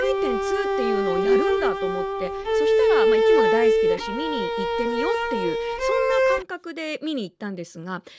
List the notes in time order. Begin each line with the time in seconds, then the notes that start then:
0.00 G4
2.44 A4
3.99 A#4
5.78 C5